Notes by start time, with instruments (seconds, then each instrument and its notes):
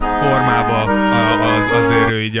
0.00 bassoon G#2, clarinet B3, oboe D#4, flute G#4
0.44 bassoon G#3
0.84 bassoon G3, clarinet D#4, flute A#4, oboe A#4
1.26 bassoon G#3, flute B4
1.47 oboe G#4
1.67 bassoon A#3, clarinet C#4, flute C#5
1.90 oboe G4